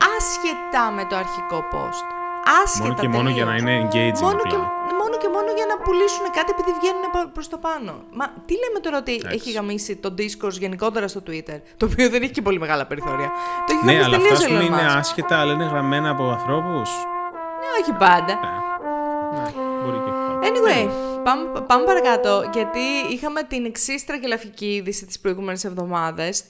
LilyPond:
\new Staff \with { instrumentName = "trombone" } { \time 4/4 \tempo 4 = 83 f'1~ | f'4 dis'4 f'4 dis'4 | f'2 e'2~ | e'1~ |
e'2 f'2 | e'4 f'2. | e'4 f'4 d'4 c'4~ | c'2 b4 e'4 | }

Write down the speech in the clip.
άσχετα με το αρχικό post. Άσχετα Μόνο και μόνο για να τελείως. είναι engaging Μόνο απλά. και, μόνο και μόνο για να πουλήσουν κάτι επειδή βγαίνουν προς τα πάνω. Μα τι λέμε τώρα ότι Εντάξει. έχει γαμίσει το discourse γενικότερα στο Twitter, το οποίο δεν έχει και πολύ μεγάλα περιθώρια. Το έχει Ναι, γαμίσει αλλά τελείως αυτά ας πούμε, Elon είναι Musk. άσχετα, αλλά είναι γραμμένα από ανθρώπους. Όχι πάντα. Ναι, ναι, μπορεί και πάντα. Anyway, πάμε, πάμε παρακάτω, γιατί είχαμε την εξής τραγελαφική είδηση τις προηγούμενες εβδομάδες.